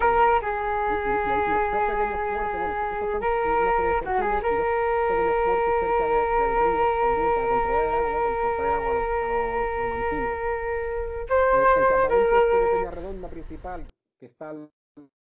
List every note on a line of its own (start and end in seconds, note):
0.00 0.40 A#4
0.41 3.20 G#4
3.20 4.01 A#4
4.04 4.21 F#4
4.21 4.41 G#4
4.42 11.27 A#4
11.29 12.08 C5
12.08 12.89 A#4